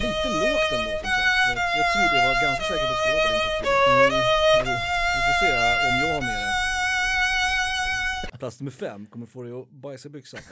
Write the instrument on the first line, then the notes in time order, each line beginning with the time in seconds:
violin
0.00 D#5
1.03 F#5
1.55 F5
2.59 D#5
3.64 C#5
4.10 D#5
4.65 F5
6.20 F#5